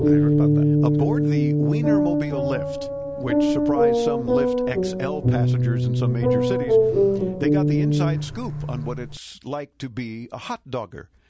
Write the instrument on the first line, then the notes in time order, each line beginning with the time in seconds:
tuba
0.00 D3
1.83 D4
2.30 C#4
3.29 D4
3.75 A#3
4.27 B3
4.74 F#3
5.24 B2
6.22 B3
6.67 A3
6.94 G3
7.19 F#3
7.41 D3